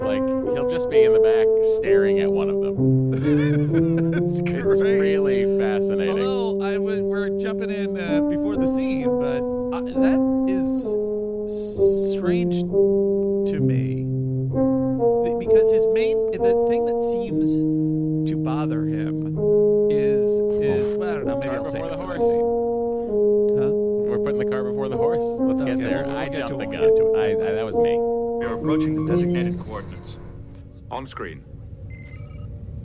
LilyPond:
\new Staff \with { instrumentName = "tuba" } { \time 4/4 \tempo 4 = 65 c'8 b8 a4 g4 c8 d8 | e8 f8 g2.~ | g8. d'8 c'8 b4 c'4 gis16~ | gis8. g8 f8 g4 c4 c'16~ |
c'16 ais8 a4 ais4 dis4~ dis16~ | dis4 gis2 cis'4 | ais4 gis2 ais8 c'8 | cis'4 a4 ais4 dis8 f8 | }